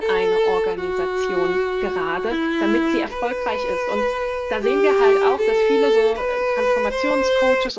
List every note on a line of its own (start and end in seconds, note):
0.00 0.76 A4
0.76 2.30 F#4
2.30 3.07 E4
3.10 4.61 B4
4.61 5.38 G4
5.38 6.15 A4
6.15 6.91 B4
6.91 7.67 C5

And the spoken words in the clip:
eine Organisation gerade, damit sie erfolgreich ist? Und da sehen wir halt auch, dass viele so äh, Transformationscoaches